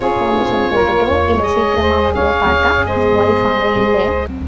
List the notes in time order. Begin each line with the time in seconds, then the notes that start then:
0.00 C#4 F4 G#4 C#5
0.38 C4
0.72 A#3 A#4
1.07 C#5
1.41 G#3 G#4 D#5
1.80 C5
2.14 C#4 C#5 F5
2.85 G#3 C5 D#5